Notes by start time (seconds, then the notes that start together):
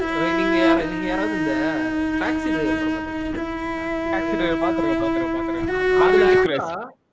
0.00 E4
0.80 D#4
3.35 E4
5.68 F#4